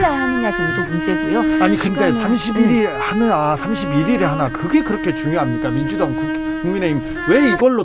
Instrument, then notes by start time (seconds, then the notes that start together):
cello
0.00 F4
0.88 D#4
1.79 G#4
3.57 C#4
4.47 D#4
7.15 F4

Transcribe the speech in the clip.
날 하느냐 정도 문제고요. 아니 근데 30일이 네. 하느냐, 31일에 하나 그게 그렇게 중요합니까? 민주당, 국민의힘 왜 이걸로